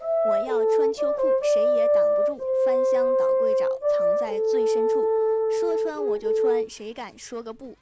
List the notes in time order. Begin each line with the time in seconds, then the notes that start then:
0.00 E5
0.47 A4
0.97 D5
1.17 C5
1.41 D5
2.38 C5
3.81 D5
4.27 A4
5.95 G#4
6.22 A4